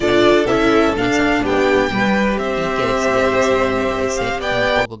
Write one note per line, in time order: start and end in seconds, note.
0.00 0.49 D4
0.00 0.46 F4
0.00 1.43 A4
0.00 0.44 D5
0.46 0.96 C#4
0.46 0.95 E4
0.46 0.94 E5
0.96 1.89 D4
0.96 1.42 D4
0.96 1.44 F5
1.42 1.90 B3
1.42 1.90 G4
1.42 2.38 G5
1.89 2.38 G3
1.89 4.85 G4
1.89 2.40 B4
2.38 4.39 C4
2.38 4.40 C5
2.38 4.16 E5
4.16 4.40 F5
4.39 4.85 B3
4.39 4.85 D5
4.39 4.85 G5